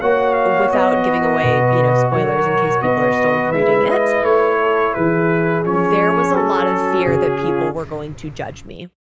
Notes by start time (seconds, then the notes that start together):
0.00 A#3 F#4 C#5 F#5
0.34 F5
0.71 B3 D#5
1.03 B4
1.21 A#4
1.40 B2 B4
2.11 F#3 A#4 C#5
2.81 B3 B4 D#5
3.51 G#3 E4 E5
3.90 D#5
4.22 A3 C#5
4.58 A4
4.93 E3 G#4 B4
5.64 F3 C#4 C#5
6.32 F#3 A4
6.73 F#4
7.05 C#3 G#4
7.40 F4